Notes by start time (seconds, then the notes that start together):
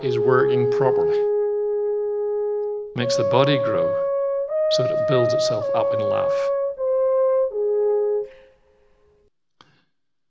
0.00 G#4
2.99 C#5
4.48 D#5
5.61 C#5
6.76 C5
7.51 G#4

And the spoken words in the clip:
is working properly, makes the body grow so that it builds itself up in love.